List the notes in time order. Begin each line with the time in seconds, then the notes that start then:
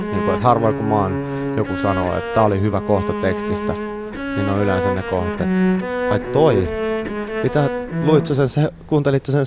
0.00 G#3
0.42 C#3
1.65 C#4
2.07 A#3
2.47 G#3
4.15 C#4
4.56 B3
4.98 A#3
5.17 G#3
5.39 F#3
5.80 B3
6.23 B2
6.64 A3
7.07 G#3
7.28 A3
7.46 B3
7.90 E3